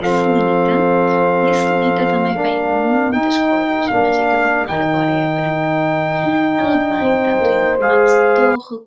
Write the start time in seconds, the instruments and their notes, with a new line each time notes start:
0.00 tuba F3, trombone C4, horn A4, trumpet F5
2.33 tuba A#3, trombone D4, horn A#4
3.12 tuba D#4, trombone D#4, trumpet G5
3.87 tuba A#3, trombone D4, trumpet F5
4.67 tuba D#3, trombone D#4, trumpet G5
6.23 tuba D#4
6.62 tuba D4
7.00 tuba C4, horn C5
7.40 tuba A#3
7.78 tuba G#3, trombone G#4, trumpet F5